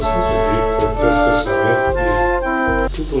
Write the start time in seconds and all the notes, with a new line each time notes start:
0.00 A3 A4 C#5 E5
0.95 D4 D5 F5
1.44 E4 G4 C5 G5
1.93 F4 A5
2.41 C4 E4 G5
2.65 A#4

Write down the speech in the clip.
sempre digo que eu tenho o pensamento que todo